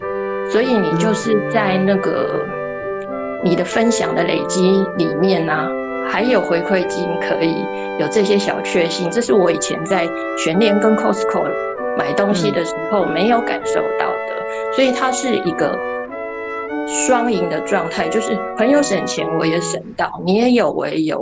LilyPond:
<<
  \new Staff \with { instrumentName = "trumpet" } { \time 4/4 \tempo 4 = 97 d''1~ | d''4 e''2 d''4~ | d''4 e''4 fis''4 g''4~ | g''2. d''4 |
e''4 fis''4 e''4 d''4 | e''4 fis''4 e''2 | fis''4 d''4 e''4 fis''4 | e''2 dis''4 cis''4 | }
  \new Staff \with { instrumentName = "horn" } { \time 4/4 b'4 a'8 b'8 c''4 b'8 c''8 | d''2 c''2 | b'4 c''8 b'8 a'4 b'4~ | b'1 |
cis''4 d''4 cis''4 b'4 | a'4. b'8 cis''2~ | cis''4 b'4 a'2~ | a'8 b'8 cis''4 b'2 | }
  \new Staff \with { instrumentName = "trombone" } { \time 4/4 g'4 a'4 g'8 fis'8 g'4~ | g'4. e'8 a'2 | g'2 d'2~ | d'2. g'4~ |
g'4 a'4. g'8 fis'4 | e'4 fis'8 gis'8 a'2 | fis'2 e'4 d'4 | cis'4 fis'2 gis'4 | }
  \new Staff \with { instrumentName = "tuba" } { \time 4/4 g4 fis4 d4 g8 a8 | b8 g8 c'8 b8 a8 g8 f4 | g4 c'4 d'4 g4~ | g2. g'8 fis'8 |
e'4 d'4 a4 b4 | cis'4 d'4 a2 | ais4 b4 cis'4 d'4 | a4 ais4 b4 e4 | }
>>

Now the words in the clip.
所以你就是在那个 你的分享的累积里面呢，啊，还有回馈金可以有这些小确幸，这是我以前在全联跟 Costco 买东西的时候没有感受到的，所以它是一个。双赢的状态，就是朋友省钱，我也省到，你也有，我也有。